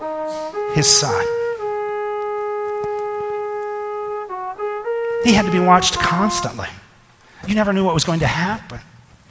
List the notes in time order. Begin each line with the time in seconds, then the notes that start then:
0.00 D#4
0.53 G#4
1.07 A#4
1.58 G#4
4.28 F#4
4.58 G#4
4.84 A#4
5.39 G#4
5.76 F#4
5.95 F4